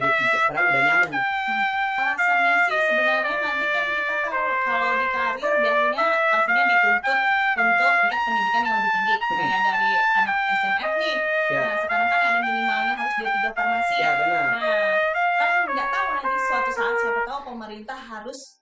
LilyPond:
\new Staff \with { instrumentName = "trumpet" } { \time 4/4 \tempo 4 = 111 e''4 f''4 g''2 | f''4 dis''4 d''2 | c''2 d''4 e''4 | f''4 g''4 f''4 ais''4 |
a''4 ais''4 a''4 g''4 | dis''2 f''4 g''4 | gis''8 g''8 f''2 dis''4 | f''4 cis''4 c''4 ais'4 | }